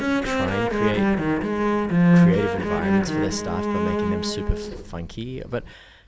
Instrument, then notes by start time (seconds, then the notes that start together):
cello
0.00 C#4
0.25 C4
0.48 A#3
0.71 G#3
0.96 G3
1.17 D#3
1.42 G#3
1.90 F3
2.34 A#3
2.62 G#3
2.82 G3
3.06 D#3
3.29 G#3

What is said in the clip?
try and create creative environments for their staff by making them super funky, but